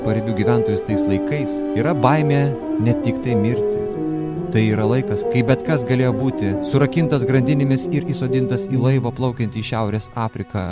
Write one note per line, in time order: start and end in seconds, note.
0.00 0.41 C#4
0.41 0.85 A3
0.89 2.18 D4
2.18 2.61 A#3
2.61 2.83 D#4
2.86 3.01 D4
3.01 3.23 C4
3.28 3.49 A#3
3.50 3.92 G#3
3.92 4.34 D#3
4.34 4.78 F3
4.80 5.00 G3
5.00 5.21 G#3
5.21 5.65 A#3
5.65 6.08 B3
6.09 6.29 C4
6.29 6.51 D#4
6.52 6.74 D4
6.75 6.95 C4
6.95 7.17 B3
7.19 7.40 G3
7.40 7.83 C4
7.83 8.26 F3
8.27 8.68 G3
8.68 9.12 C3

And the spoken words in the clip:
paribių gyventojus tais laikais yra baimė ne tik tai mirti. Tai yra laikas, kai bet kas galėjo būti surakintas grandinėmis ir įsodintas į laivą plaukiant į Šiaurės Afriką